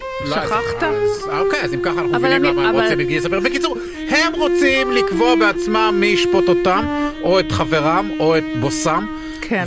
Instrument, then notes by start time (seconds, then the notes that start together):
viola
0.00 C5
0.41 A#4
0.79 G#4
1.20 G4
1.59 F4
3.94 D#4
4.33 F4
4.75 G4
5.12 E4
5.53 F4
6.73 D4
7.12 D#4